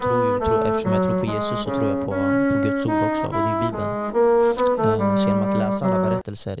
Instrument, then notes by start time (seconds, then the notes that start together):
bassoon
0.00 B3
0.39 A3
0.84 F#3
1.26 G#3
1.65 C#3
2.09 C#4
2.86 D#4
3.31 E4
3.71 G#3
4.12 A#3
4.56 B3
4.76 A3
4.97 G3
5.82 F#3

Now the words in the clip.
tror ju, tro, eftersom jag tror på Jesus så tror jag på, på Guds ord också och det är Bibeln. Eh, så genom att läsa alla berättelser